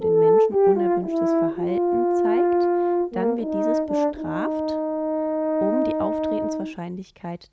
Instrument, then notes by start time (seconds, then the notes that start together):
horn
0.00 A4
0.51 G4
0.75 F4
1.02 E4
1.56 F4
3.11 A#3
3.40 D#4
3.87 D4
4.16 D#4